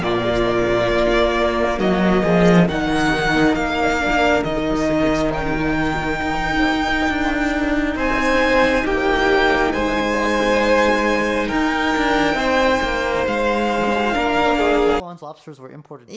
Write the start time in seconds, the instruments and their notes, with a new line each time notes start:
0.00 cello A#2, viola A#3, violin F4 D5
0.91 cello A#3
1.78 cello F#3, violin F#4 D#5
2.23 cello F3, violin G#4
2.67 cello D#3, viola D#4, violin A#4 F#5
3.54 cello A#3, violin F5
4.00 viola D4
4.43 cello D#3, viola D#4, violin D#5
5.33 violin G5
6.21 cello D#4
7.08 cello D4
7.95 cello C4, violin C5 G#5
8.85 cello A#3, violin G4 G5
9.72 cello G#3, violin C5 G#5
11.47 cello D#4, violin A#4 G5
11.96 cello D4
12.34 cello C4, violin C5
12.82 cello A#3
13.26 cello G#3, violin F5
14.13 cello A#3, viola D4, violin A#4
14.58 violin G#4